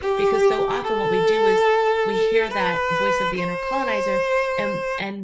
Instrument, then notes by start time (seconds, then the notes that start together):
violin
0.02 G4
0.83 A4
2.50 B4
3.36 C5